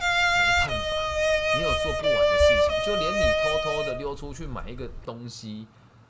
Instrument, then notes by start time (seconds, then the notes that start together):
violin
0.00 F5
0.67 D#5
2.03 D5
2.68 D#5